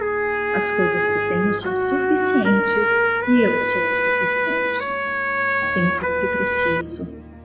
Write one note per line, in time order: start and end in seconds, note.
0.00 1.60 G#4
1.65 2.44 F#4
2.44 3.22 A#4
3.22 4.80 B4
4.80 6.00 C#5
6.02 6.81 B4